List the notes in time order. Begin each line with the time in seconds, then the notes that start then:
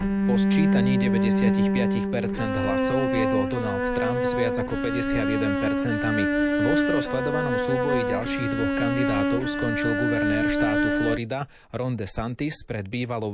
0.00 G3
2.37 C4
3.52 B3
4.70 C#4
5.87 D4
7.04 B3
8.23 C#4
9.41 D4